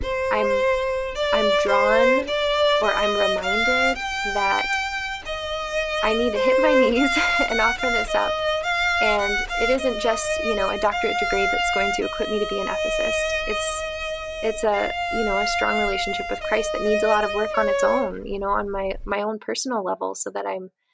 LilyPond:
\new Staff \with { instrumentName = "violin" } { \time 4/4 \tempo 4 = 106 c''2 d''4 c''4 | d''4 dis''4 f''4 g''4~ | g''4~ g''16 dis''2 c''8.~ | c''16 f''4 fis''8 f''8 dis''4 f''8.~ |
f''16 fis''8 f''8 dis''2 f''8.~ | f''4~ f''16 dis''2~ dis''8.~ | dis''2 f''2~ | f''4 dis''2 cis''4 | }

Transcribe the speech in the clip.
I'm I'm drawn or I'm reminded that I need to hit my knees and offer this up. And it isn't just, you know, a doctorate degree that's going to equip me to be an ethicist. It's it's a, you know, a strong relationship with Christ that needs a lot of work on its own, you know, on my my own personal level so that I'm